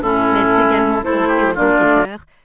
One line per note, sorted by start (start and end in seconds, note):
0.00 1.03 A2
0.00 1.02 C#4
0.00 1.05 E4
0.00 1.04 A4
1.02 1.54 A3
1.02 1.54 E4
1.02 1.28 A4
1.02 1.55 C5
1.28 1.53 G4
1.54 1.78 A#3
1.54 2.05 D4
1.54 2.05 F4
1.54 2.05 D5
1.78 2.04 A3